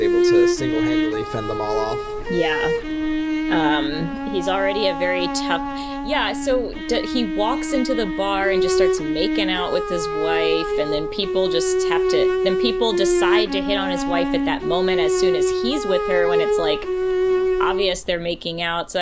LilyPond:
\new Staff \with { instrumentName = "viola" } { \time 4/4 \tempo 4 = 107 f'4 dis'4 gis'2 | ais'4 dis'2 cis'4~ | cis'1 | dis'2. fis'4 |
dis'4 gis'2. | fis'2. f'4 | cis'2 fis'2 | gis'2 fis'2 | }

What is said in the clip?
able to single handedly fend them all off. Yeah. Um, he's already a very tough. Yeah, so d- he walks into the bar and just starts making out with his wife, and then people just have to. Then people decide to hit on his wife at that moment as soon as he's with her when it's like obvious they're making out. So